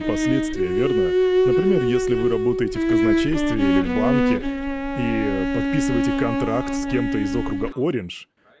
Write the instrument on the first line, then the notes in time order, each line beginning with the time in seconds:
viola
0.00 D#4
0.54 F#4
2.74 E4
3.33 D4
3.57 C#4
3.85 B3
4.41 C#4